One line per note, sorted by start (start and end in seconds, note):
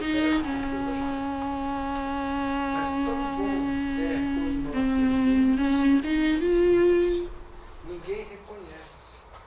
0.00 0.43 D#4
0.43 4.72 C#4
4.73 5.58 C4
5.58 6.00 C#4
6.04 6.40 D#4
6.40 7.26 F4